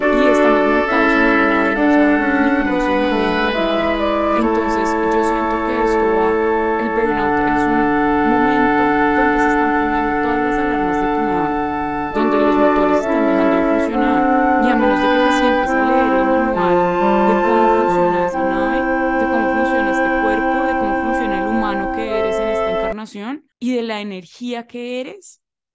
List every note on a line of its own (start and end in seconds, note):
0.00 0.86 D4
0.00 0.87 F#4
0.00 2.65 A4
0.00 0.87 D5
0.86 1.74 C#4
0.86 1.76 E4
0.86 1.75 E5
1.75 2.19 D4
1.75 3.52 D4
1.75 3.51 F#5
2.19 2.63 C#4
2.65 3.09 B3
2.65 4.41 B4
3.09 3.51 A3
3.51 4.40 G#3
3.51 7.02 E4
3.51 3.96 E5
3.98 4.42 D5
4.41 7.04 A3
4.41 14.78 A4
4.41 7.06 C#5
7.02 12.11 D3
7.02 12.10 D4
7.02 12.13 F#5
12.13 13.01 D4
12.13 13.02 F#4
12.13 13.00 D5
13.00 13.90 C#4
13.00 13.92 E4
13.00 13.88 E5
13.91 14.78 C4
13.91 15.65 D4
13.91 14.79 F#5
14.78 15.65 B3
14.78 15.66 B4
14.78 16.54 G5
15.65 16.53 C4
15.65 16.52 E4
15.65 22.92 C5
16.52 16.99 F3
16.52 18.29 F4
16.52 18.31 A5
16.99 17.42 G3
17.42 17.86 A3
17.87 18.30 F3
18.30 22.92 C4
18.30 22.06 E4
18.30 22.06 G5
22.06 22.92 A4
22.06 22.92 E5